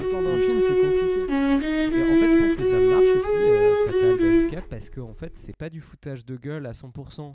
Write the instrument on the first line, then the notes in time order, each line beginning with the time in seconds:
viola
0.00 F#4
1.28 C#4
1.60 D#4
1.91 E4
2.59 F#4
3.23 G#4
3.89 F#4
4.18 E4